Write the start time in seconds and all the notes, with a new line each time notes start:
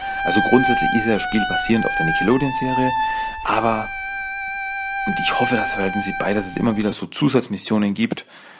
0.00 G5
1.14 F#5
1.73 G5
2.29 A5
3.47 G5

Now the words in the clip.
Also grundsätzlich ist das Spiel basierend auf der Nickelodeon-Serie, aber und ich hoffe, dass verhalten sie bei, dass es immer wieder so Zusatzmissionen gibt